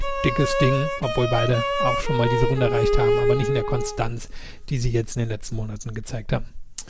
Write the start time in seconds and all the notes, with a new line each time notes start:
0.00 C#5
1.02 D#5
1.52 C#5
2.04 A#4
2.54 G#4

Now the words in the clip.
dickes Ding, obwohl beide auch schon mal diese Runde erreicht haben, aber nicht in der Konstanz, die sie jetzt in den letzten Monaten gezeigt haben.